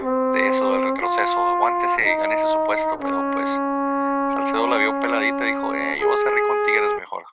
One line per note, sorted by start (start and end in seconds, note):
0.00 1.00 C4
1.00 2.00 F4
2.00 2.98 D#4
2.98 5.98 C#4
6.00 6.99 G#4